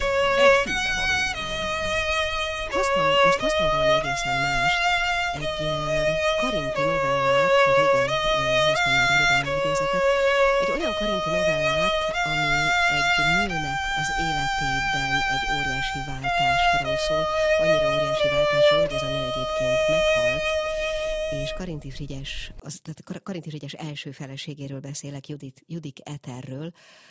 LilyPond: \new Staff \with { instrumentName = "violin" } { \time 4/4 \tempo 4 = 89 cis''4 fis''4 dis''2 | cis''4 dis''4 f''2 | dis''2 cis''2 | dis''4 f''4 cis''2 |
dis''2 f''2 | g''1 | f''4 dis''2 d''4 | dis''1 | }